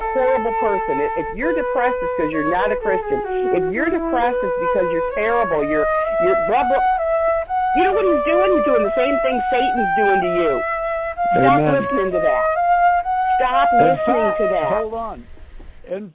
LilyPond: \new Staff \with { instrumentName = "flute" } { \time 4/4 \tempo 4 = 129 a'2. b'4~ | b'4 cis''8 b'8 a'8 gis'8 fis'4 | e'4 b'2 cis''4 | dis''4 e''4 fis''4 e''4 |
fis''4 d''2 e''4 | fis''4 g''4 e''2 | f''4 cis''4 dis''4 f''4 | fis''4 f''4 dis''2 | }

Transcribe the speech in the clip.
horrible person. If you're depressed, it's because you're not a Christian. If you're depressed, it's because you're terrible. You're you're blah blah. You know what he's doing? He's doing the same thing Satan's doing to you. Stop Amen. listening to that. Stop listening fact, to that. Hold on. In